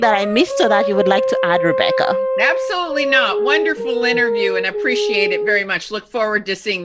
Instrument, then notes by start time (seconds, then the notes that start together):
horn
0.00 C#5
0.21 D#5
0.47 C#5
0.92 C5
2.86 C#5
3.28 G#4
3.76 A#4
4.70 G#4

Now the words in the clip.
that I missed or that you would like to add, Rebecca? Absolutely not. Wonderful interview and appreciate it very much. Look forward to seeing